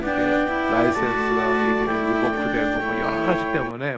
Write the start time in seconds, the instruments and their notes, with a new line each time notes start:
0.00 double bass B3, cello D4, viola D5, clarinet G5
0.47 cello E4
0.93 double bass A3, cello F#4, clarinet A5
1.86 cello E4, clarinet G5
2.36 cello D4
2.80 cello E4, viola C#5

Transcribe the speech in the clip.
이게 라이센스가 이게 리보크되고 뭐 여러 가지 때문에